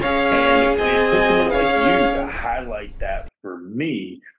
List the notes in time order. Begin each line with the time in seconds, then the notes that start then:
0.00 C#4 G#4 C#5 F5
0.77 C4 D#5 G#5
1.50 C#4 C#5 F5